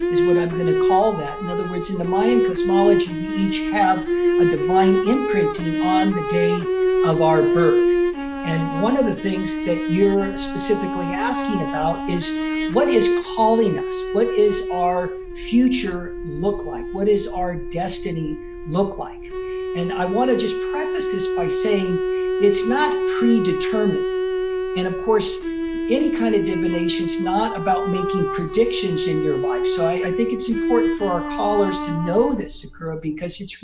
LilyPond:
\new Staff \with { instrumentName = "viola" } { \time 4/4 \tempo 4 = 59 f'8 fis'8 gis'4 fis'8 f'8 dis'4 | f'8 fis'8 gis'8 dis'8 gis'8 fis'8 f'4 | cis'4 dis'4 cis'2 | dis'8 f'8 fis'2 f'4~ |
f'2. fis'4~ | fis'1~ | fis'4 e'2 g'4 | fis'2 e'8 d'4. | }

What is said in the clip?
is what I'm going to call that. In other words, in the Mayan cosmology, we each have a divine imprinting on the day of our birth. And one of the things that you're specifically asking about is what is calling us? What is our future look like? What is our destiny look like? And I want to just preface this by saying it's not predetermined. And of course, any kind of divination is not about making predictions in your life. So I, I, think it's important for our callers to know this, Sakura, because it's